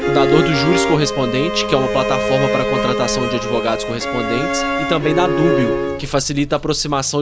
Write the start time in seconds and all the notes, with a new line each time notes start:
0.00 C#4 F4 G#4 F5
0.51 G4 A#4
0.97 G#3 G#4 C5 D#5
3.99 C#4 C#5 F5
4.98 C#3 F4 G#4 C#5